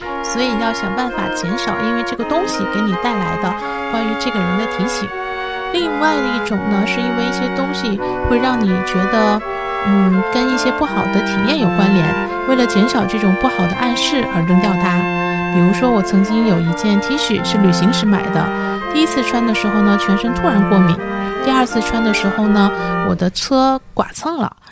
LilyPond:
<<
  \new Staff \with { instrumentName = "oboe" } { \time 4/4 \tempo 4 = 83 ais'4. c''8 cis''4 dis''4~ | dis''4 f''2 fis''4 | f''4 fis''2 b'4 | d''4 e''4 f''4 g''4 |
a''4 f''4 g''2 | a''2 f''2~ | f''4 dis''2 d''4 | c''8 d''8 dis''4 f''4 dis''8 d''8 | }
  \new Staff \with { instrumentName = "trumpet" } { \time 4/4 f'2 ais'4 gis'8 ais'8 | c''4 cis''2. | b'4 ais'2 fis'4 | b'4 cis''4 c''4 ais'4 |
a'8 ais'8 c''4 d''4 c''4~ | c''2. ais'4 | a'4 ais'4 c''4 ais'4 | a'4 g'4 f'8 g'16 a'16 ais'4 | }
  \new Staff \with { instrumentName = "saxophone" } { \time 4/4 cis'4. dis'8 f'4 dis'4 | gis'2. fis'4 | gis'4 cis'2 d'4 | fis'4 g'4 a'8 d'8 e'4 |
f'2. e'4 | f'2~ f'8 dis'8 d'4 | c'4 g'4 f'2~ | f'4 ais8 c'8 d'4 g'4 | }
  \new Staff \with { instrumentName = "cello" } { \time 4/4 ais2. c'4 | ais8 gis8 cis'4 b4 ais4 | gis4 fis2 b,4 | b4 ais4 a4 g4 |
f8 g8 a4 ais4 c'4 | f2 a4 ais4 | f4 g4 a4 ais4 | f4 g8 a8 ais8 a8 g8 f8 | }
>>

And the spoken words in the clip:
所以要想办法减少因为这个东西给你带来的关于这个人的提醒。另外的一种呢，是因为一些东西会让你觉得，嗯，跟一些不好的体验有关联。为了减少这种不好的暗示而扔掉它。比如说，我曾经有一件 T 恤是旅行时买的，第一次穿的时候呢，全身突然过敏；第二次穿的时候呢，我的车剐蹭了；